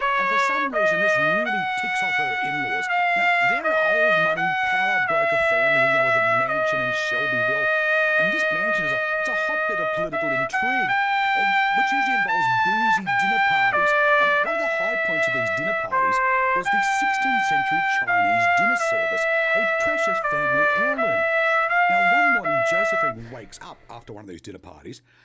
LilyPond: \new Staff \with { instrumentName = "trumpet" } { \time 4/4 \tempo 4 = 83 cis''4 dis''4 fis''2 | f''4 dis''4 fis''4 e''4~ | e''4 dis''2.~ | dis''2 e''8 fis''8 g''4~ |
g''4 a''4 g''4 d''4 | e''2 c''4 g''4~ | g''4 f''4 e''2 | d''4 e''4 f''4 e''4 | }